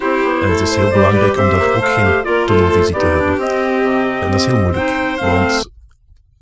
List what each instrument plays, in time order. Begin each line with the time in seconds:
0.00 bassoon C4, clarinet E4, violin G4, trumpet C5
0.23 bassoon B3
0.47 bassoon A3, violin A4
0.68 violin C5
0.90 bassoon G3, clarinet G4, trumpet D5
1.12 violin B4
1.34 bassoon C4, violin C5, trumpet E5
1.58 bassoon A#3
1.78 bassoon A3, clarinet A4, trumpet F5
2.03 clarinet G4
2.23 bassoon A#3, clarinet F4, violin A#4, trumpet D5
2.46 bassoon A3, violin A4, trumpet C5
2.92 bassoon B3, clarinet D#4, violin G4, trumpet D5
3.18 clarinet D4
3.37 bassoon C4, clarinet C4, trumpet D#5
3.82 bassoon C3
4.28 bassoon C4
4.72 clarinet D#4, violin C5, trumpet G5
5.17 bassoon A3, clarinet C4, trumpet F5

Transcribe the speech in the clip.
en het is heel belangrijk om daar ook geen tunnelvisie te hebben. En dat is heel moeilijk, want